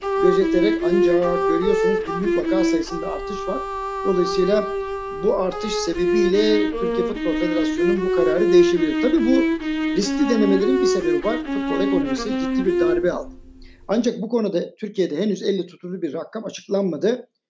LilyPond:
\new Staff \with { instrumentName = "viola" } { \time 4/4 \tempo 4 = 147 g'4 e'4 f'4 g'4 | a'4 g'8 f'8 e'4 g'4~ | g'1~ | g'4. gis'4 f'4 dis'8~ |
dis'8 ais4 dis'4. f'8 fis'8~ | fis'8 f'4 dis'4 e'4 dis'8~ | dis'8 cis'4. fis'4 f'8 dis'8 | cis'4. c'16 ais16 c'4 f'4 | }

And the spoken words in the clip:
gözeterek ancak görüyorsunuz günlük vaka sayısında artış var. Dolayısıyla bu artış sebebiyle Türkiye Futbol Federasyonu'nun bu kararı değişebilir. Tabii bu riskli denemelerin bir sebebi var. Futbol ekonomisi ciddi bir darbe aldı. Ancak bu konuda Türkiye'de henüz 50 tutulur bir rakam açıklanmadı.